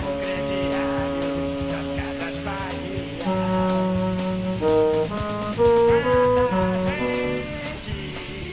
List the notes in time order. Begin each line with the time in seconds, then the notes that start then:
0.00 C#3
3.24 F#3
4.59 D#3
5.08 G#3
5.56 A#3
6.01 B3
6.50 F#3
6.95 B2